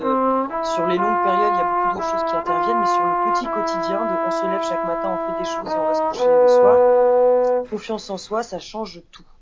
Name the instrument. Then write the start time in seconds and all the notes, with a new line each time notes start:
trombone
0.00 C4
0.49 E4
0.97 F4
1.98 E4
2.46 F4
3.44 E4
5.66 D#4
6.17 B3